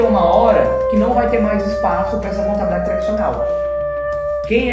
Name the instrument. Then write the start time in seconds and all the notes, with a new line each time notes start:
horn
0.00 C5
1.12 D5
2.27 D#5
3.38 D5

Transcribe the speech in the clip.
uma hora que não vai ter mais espaço para essa contabilidade tradicional. Quem